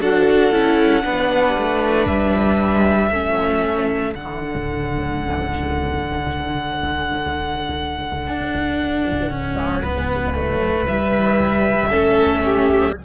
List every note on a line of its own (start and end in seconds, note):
0.00 0.51 D4
0.00 0.52 F#4
0.00 1.03 A4
0.00 2.06 F#5
0.51 1.03 C#4
0.51 1.02 E4
1.02 1.56 B3
1.02 3.09 D4
1.02 3.11 B4
1.56 2.07 A3
2.06 3.10 G3
2.06 4.13 E5
3.10 4.14 A3
3.10 4.12 C#4
3.10 9.81 A4
4.12 8.27 D3
4.12 11.88 D4
4.12 10.86 F#5
8.27 9.30 D4
9.30 9.82 C#4
9.81 10.34 B3
9.81 11.88 B4
10.34 10.85 A3
10.86 11.92 G3
10.86 12.92 E5
11.89 12.92 A3
11.89 12.92 C#4
11.89 12.41 A4
12.44 12.92 G4